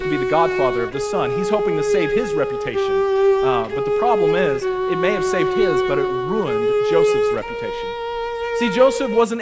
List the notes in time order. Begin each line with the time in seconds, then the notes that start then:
0.00 F#4
0.92 G#4
2.72 G4
3.69 G#4
4.62 F#4
6.46 G#4
7.41 A#4